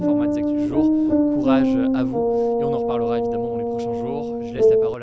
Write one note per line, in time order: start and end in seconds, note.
0.00 0.70 D4
0.73 1.08 D#4
1.08 1.43 D4
1.43 2.12 C4
2.12 4.56 A#3
4.57 4.92 A3